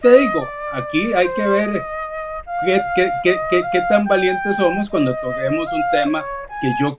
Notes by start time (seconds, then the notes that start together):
0.01 D#5
0.40 D5
1.23 C5
1.61 D#5
2.46 F5
3.25 D#5
3.62 F5
4.04 G5
4.89 D#5
5.66 F5
6.05 C#5
6.49 G#5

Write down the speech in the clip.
te digo, aquí hay que ver qué, qué, qué, qué tan valientes somos cuando toquemos un tema que yo